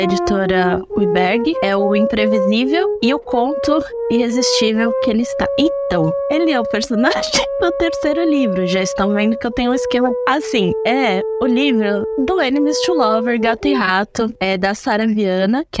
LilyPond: \new Staff \with { instrumentName = "horn" } { \time 4/4 \tempo 4 = 139 f'4 fis'4 gis'4 ais'8 c''8 | cis''4 c''4 gis'4 ais'8 b'8 | cis''4 ais'4 b'4 c''4 | cis''1 |
dis''4 cis''2.~ | cis''2 b'2 | a'1~ | a'4 b'2 a'8 g'8 | }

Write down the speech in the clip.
editora Uiberg. É o Imprevisível e o conto irresistível que ele está. Então, ele é o personagem do terceiro livro. Já estão vendo que eu tenho um esquema assim. É o livro do Enemies to Lover, Gato e Rato, é da Sara Viana, que